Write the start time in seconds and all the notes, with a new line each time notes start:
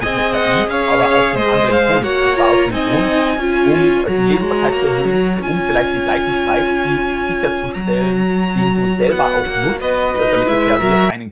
0.00 C4 G#4 D#5 G#5
0.32 F#5
0.67 C#4 C#5 F5
1.34 G#3 C5 D#5
1.71 F5
2.01 A#3 F#4 C#5 F#5
2.35 F4 A#5
2.69 C4 D#4 D#5 G#5
3.37 C#4 F4 C#5
4.06 F#3 F#4 A#5
4.40 G#3
4.72 A#3
5.04 F#3
5.39 C#4 F4 G#5
7.73 F#3 F#4 A#5
9.10 B3 F#5
9.47 A#3
9.79 B3 B4 D#5
10.17 D#4
10.45 G#3 E4 E5
10.78 F#3 F#4 A#4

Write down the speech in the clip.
durch eine KI, aber aus einem anderen Grund. Und zwar aus dem Grund, um äh, die Lesbarkeit zu erhöhen, um vielleicht den gleichen Schreibstil sicherzustellen, den du selber auch nutzt, äh, damit das ja wie aus einem